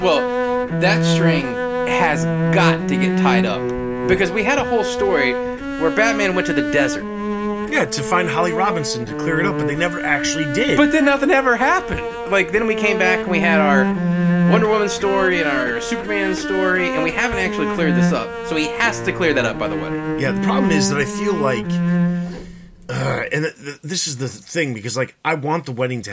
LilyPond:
\new Staff \with { instrumentName = "cello" } { \time 4/4 \tempo 4 = 86 b4 e4 b4 e4 | fis4 b,4 b2 | cis'4 d'4 gis4 a4~ | a4 d4 d'2 |
ais2 a4 g4 | f4 ais8 c'8 d'8 ais8 dis'8 d'8 | c'8 ais8 gis8 f8 ais4 ais,4 | dis4 g4 gis4 f4 | }